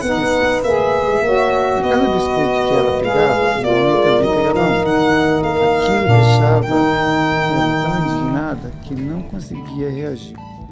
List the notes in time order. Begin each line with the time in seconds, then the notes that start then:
0.00 B3 D#4 B4 F#5
0.63 A#3 G#4 E5
1.06 G#3
1.21 A#3 F#4 C#5
1.82 B3 B4 D#5
2.72 A#3
3.02 G#3 G#4 F5
3.61 A#3 F4 A#4 D5
3.90 G#3
4.21 F#3 D#4 D#5
4.54 F3 F5
4.82 D#3 F#5
5.42 A#3 F5
6.04 A#2 D4
6.61 D#3 D#4 G5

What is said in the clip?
esquecesse. Cada biscoito que ela pegava, o homem também pegava um. Aquilo deixava ela tão indignada que não conseguia reagir.